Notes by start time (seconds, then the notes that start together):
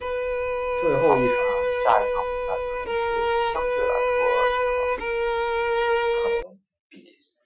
0.00 B4
2.86 A#4
3.55 B4
4.99 A#4